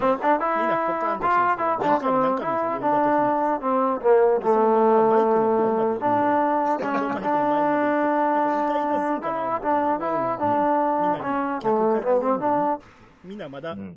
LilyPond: \new Staff \with { instrumentName = "trombone" } { \time 4/4 \tempo 4 = 150 c'8 d'8 e'2 f'4 | e'8 d'8 c'4 e'4 d'4~ | d'4 c'4 ais4 a4~ | a2. d'4~ |
d'4 cis'4 d'2~ | d'2. e'4 | d'4 e'4 d'2 | cis'4 a4 b8 c'8 d'4 | }